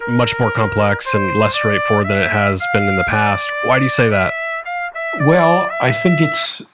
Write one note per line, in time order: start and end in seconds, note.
0.00 1.03 A#4
1.05 1.53 C5
1.53 2.03 D5
2.03 2.55 E5
2.59 3.11 F5
3.11 4.11 D5
4.11 4.63 E5
4.65 4.90 F5
4.94 5.19 E5
5.19 5.69 D5
5.69 6.46 E5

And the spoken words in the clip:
much more complex and less straightforward than it has been in the past. Why do you say that? Well, I think it's